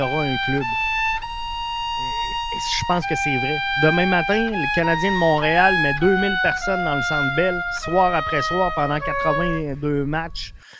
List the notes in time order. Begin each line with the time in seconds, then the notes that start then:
0.00 G5
0.60 A5
1.21 A#5
3.01 G5
4.51 G#5
4.82 A#5
5.41 G#5
6.01 F#5
6.60 F5
7.81 D#5
8.99 C#5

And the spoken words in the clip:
aura un club. Et, je pense que c'est vrai. Demain matin, le Canadien de Montréal met 2000 personnes dans le Centre Bell, soir après soir, pendant 82 matchs